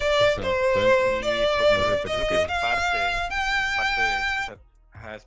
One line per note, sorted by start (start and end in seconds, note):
0.00 0.38 D5
0.42 1.22 C5
1.22 2.04 D5
2.06 2.47 D#5
2.48 3.30 F5
3.30 4.49 G5